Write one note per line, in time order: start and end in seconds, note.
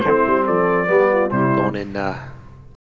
0.00 0.25 A3
0.00 0.44 E4
0.00 0.43 C5
0.06 0.86 C4
0.26 0.48 G3
0.44 0.88 F3
0.44 0.87 A4
0.44 1.30 D5
0.86 1.31 G3
0.86 1.30 B3
0.86 1.11 G4
1.12 1.32 F4
1.30 1.74 C3
1.30 1.74 G3
1.30 1.75 E4
1.30 1.74 C5